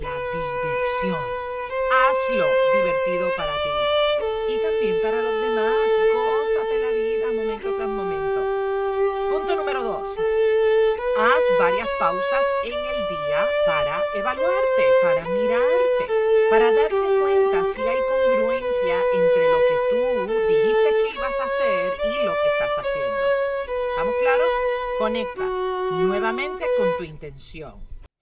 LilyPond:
\new Staff \with { instrumentName = "violin" } { \time 4/4 \tempo 4 = 71 b'2 c''2 | d''4 a'2.~ | a'4 g'2. | a'4 b'4 cis''4 d''4~ |
d''4 c''4 b'4 a'4 | g'4 c''4 b'2 | a'4 cis''4 d''4 cis''4 | b'2 fis'4. b'8 | }